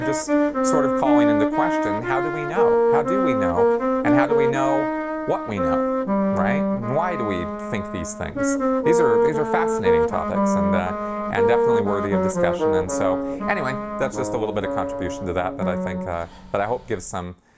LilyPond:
\new Staff \with { instrumentName = "bassoon" } { \time 4/4 \tempo 4 = 119 dis'8 d'8 c'4 d'4 dis'4 | f'4 ais4 c'4 ais8 c'8 | d'8 ais8 dis'2 c'4 | g4. gis2~ gis8~ |
gis8 cis'8 c'8 ais4 a4 ais8 | gis8 g4 gis4 ais4 gis8 | fis8 f8 dis8 cis4 gis4. | gis,4 cis2 fis4 | }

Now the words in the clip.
just sort of calling into question how do we know? How do we know? And how do we know what we know? Right? And why do we think these things? These are these are fascinating topics and uh, and definitely worthy of discussion. And so, anyway, that's just a little bit of contribution to that that I think uh, that I hope gives some